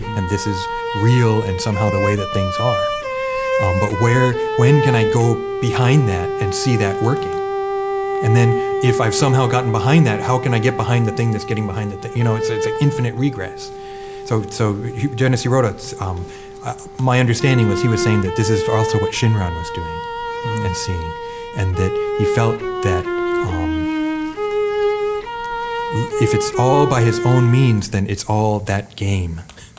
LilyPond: \new Staff \with { instrumentName = "violin" } { \time 4/4 \tempo 4 = 69 ais'2 c''8 d''4 c''8~ | c''8 b'8 a'4 g'2~ | g'1~ | g'2 a'4 g'4~ |
g'1 | f'4 a'4 ais'2~ | ais'4 gis'4 fis'8 f'8 dis'4 | gis'4 ais'4 gis'8 fis'8 f'4 | }